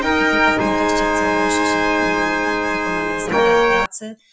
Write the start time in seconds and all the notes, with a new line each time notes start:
0.00 D#4 A#4 G5
0.59 G#3 C5 G#5
3.31 A#3 A#4 C#5 G5